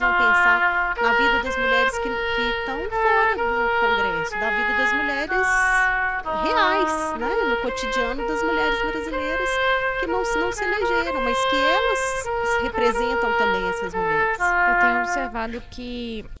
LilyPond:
\new Staff \with { instrumentName = "oboe" } { \time 4/4 \tempo 4 = 125 f'2 ais'4 c''4 | ais'2 a'4 ais'4~ | ais'4 gis'2 fis'4~ | fis'4 dis'2 ais'4 |
c''4 ais'2 c''4~ | c''4 ais'4 gis'8 ais'8 c''4~ | c''4. ais'4 a'8 ais'4~ | ais'4 a'4 f'2 | }